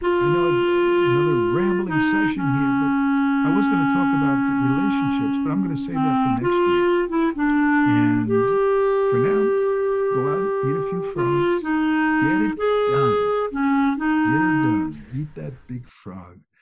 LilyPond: \new Staff \with { instrumentName = "clarinet" } { \time 4/4 \tempo 4 = 129 f'1 | dis'4 cis'2.~ | cis'1~ | cis'8. c'4 f'4. e'8 d'16~ |
d'4.~ d'16 g'2~ g'16~ | g'1 | f'4 dis'2 gis'4~ | gis'4 cis'4 dis'2 | }